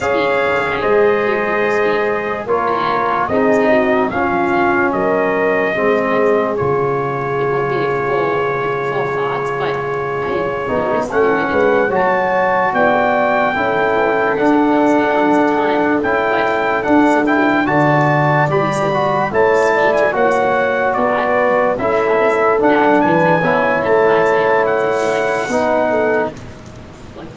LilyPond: <<
  \new Staff \with { instrumentName = "trumpet" } { \time 4/4 \tempo 4 = 73 f''4 dis''2 cis''4 | dis''4 f''4 dis''2 | cis''1~ | cis''4. fis''4 a''4 g''8~ |
g''4. fis''2 g''8~ | g''8 fis''8 g''8 a''4 b''4 a''8~ | a''16 gis''16 fis''4 d''4 e''4 fis''8 | gis''4 a''4 fis''2 | }
  \new Staff \with { instrumentName = "horn" } { \time 4/4 cis''4 c''2 ais'4 | gis'8 fis'8 f'4 ais'4 gis'4~ | gis'1~ | gis'4. a'8 b'8 cis''4 d''8~ |
d''8 a'2.~ a'8~ | a'4. d''2 cis''8 | d''8 cis''4 b'4 a'4. | b'8 cis''2~ cis''8 b'8 a'8 | }
  \new Staff \with { instrumentName = "trombone" } { \time 4/4 gis'2. f'4 | dis'4 cis'2 c'4 | f'1~ | f'4 dis'8 cis'4 fis'4.~ |
fis'8 e'4 d'2 e'8~ | e'8 d'8 e'8 fis'4 g'8 fis'8 e'8~ | e'8 fis'2 e'4 d'8~ | d'8 e'2~ e'8 dis'4 | }
  \new Staff \with { instrumentName = "tuba" } { \time 4/4 cis'4 gis2 ais4 | c'4 cis'4 fis4 gis4 | cis1~ | cis8 cis'8 b8 a8 gis8 fis4 b8~ |
b8 cis'4 d'2 cis'8~ | cis'8 d'4 d4 g4 a8~ | a8 ais4 b4 cis'4 d'8 | e8 b8 a2 b4 | }
>>